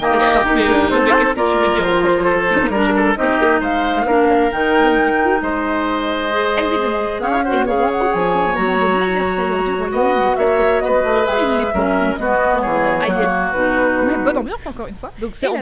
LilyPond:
<<
  \new Staff \with { instrumentName = "flute" } { \time 4/4 \tempo 4 = 133 dis''4 ais'4 c''4 d''4 | c''2 ais'4 dis''4 | f''2 g''2 | dis''1 |
f''8 fis''8 f''8 fis''8 gis''4 ais''4~ | ais''2 fis''4 e''4 | dis''4 e''2 dis''4 | cis''2 b'2 | }
  \new Staff \with { instrumentName = "oboe" } { \time 4/4 g'2 a'4 ais'4~ | ais'4 a'4 ais'8 a'8 g'4 | c''4 ais'2. | c''1 |
cis''8 c''8 cis''2.~ | cis''2 dis''4 cis''4 | b'2 ais'4 fis'4 | gis'4 fis'2. | }
  \new Staff \with { instrumentName = "clarinet" } { \time 4/4 ais4 dis'2 f'4~ | f'4. dis'8 d'4 dis'4~ | dis'4 d'4 dis'2~ | dis'2 gis'2~ |
gis'8 fis'8 gis'2 fis'4~ | fis'1~ | fis'4 gis'4 cis'4 b4~ | b4 ais4 dis'2 | }
  \new Staff \with { instrumentName = "bassoon" } { \time 4/4 dis4 dis'8 d'8 c'4 ais4 | f2 g4 c'8 ais8 | gis4 ais4 dis2 | gis1 |
cis'4 cis4 f4 fis4~ | fis2 b4 ais4 | b8 a8 gis4 fis4 b4 | e4 fis4 b,2 | }
>>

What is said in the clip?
fait parce que Mais, c'est euh, trop mais vaste. qu'est-ce que tu veux dire en large. fait Explique-moi là, j'ai pas compris. Bah oui, voilà. Donc du coup, elle lui demande ça, et le roi aussitôt demande au meilleur tailleur du royaume de faire cette robe, sinon il les pend, donc ils ont plutôt intérêt à la Ah faire. vite. yes. Ouais, bonne ambiance encore une fois. Donc en